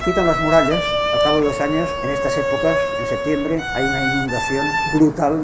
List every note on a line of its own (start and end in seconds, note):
0.00 0.70 E5
0.70 1.42 D5
1.42 3.56 C#5
3.58 4.28 F#5
4.28 4.99 A5